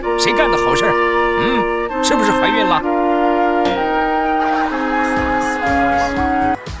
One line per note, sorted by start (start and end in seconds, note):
0.00 1.91 A#3
0.00 1.88 F4
0.00 1.89 D5
0.00 1.88 A#5
1.88 2.79 C4
1.88 2.79 D#4
1.88 2.83 C5
1.88 2.82 A5
2.79 3.73 D4
2.79 3.73 F4
2.79 4.69 A#4
2.79 3.75 F5
3.74 4.67 D#4
3.74 5.63 D#4
3.74 4.68 G5
4.69 5.61 C4
4.69 6.55 G#4
4.69 5.61 G#5
5.61 6.55 C#4
5.61 6.10 C#4
5.61 6.07 F5
6.11 6.55 D#4
6.11 6.55 F#5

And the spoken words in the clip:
谁干的好事嗯，是不是怀孕了？